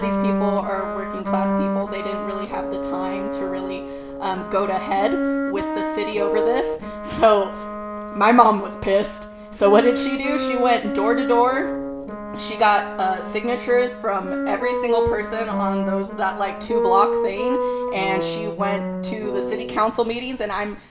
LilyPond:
\new Staff \with { instrumentName = "bassoon" } { \time 4/4 \tempo 4 = 97 g4 gis4 g4 gis4 | cis2. gis4 | cis'4 dis'4 dis4 gis4~ | gis2.~ gis8 cis'8~ |
cis'8 c'4 cis'4 cis4 gis8~ | gis2. cis'8 b8 | ais8 gis8 g4 gis4 ais4 | b4 e4 fis4 b,4 | }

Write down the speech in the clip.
these people are working class people. They didn't really have the time to really um, go to head with the city over this. So my mom was pissed. So what did she do? She went door to door. She got uh, signatures from every single person on those that like two block thing, and she went to the city council meetings. And I'm